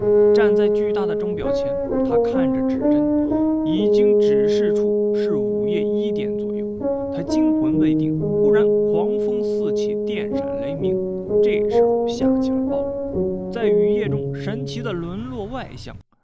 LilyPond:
\new Staff \with { instrumentName = "tuba" } { \time 4/4 \tempo 4 = 128 gis2. cis'4 | c'8 ais8 c'4 d'4 dis'4 | gis1~ | gis2~ gis8 cis'4 dis'8~ |
dis'8 dis4 gis2~ gis8~ | gis2 cis'4 fis4 | gis4 ais4 c'4 cis'4 | fis4 gis4 cis2 | }